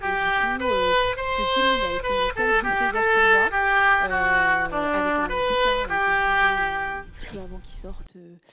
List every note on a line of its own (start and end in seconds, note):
0.00 0.59 G4
0.59 1.16 B4
1.16 2.03 C5
2.03 2.32 B4
2.36 2.63 A4
2.63 2.93 G4
2.94 3.51 A4
3.51 4.09 G4
4.09 4.68 F#4
4.71 5.29 D4
5.29 5.87 B4
5.88 7.06 G4